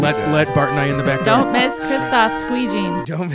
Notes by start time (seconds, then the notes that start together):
0.00 A3 A4 C5 F#5
0.43 B3 G4 D5 G5
0.87 C4 C5 D#5
1.32 D4 F4 A#4 F5
1.74 D#4 G5
2.40 G#5
2.61 D4 F4 A#5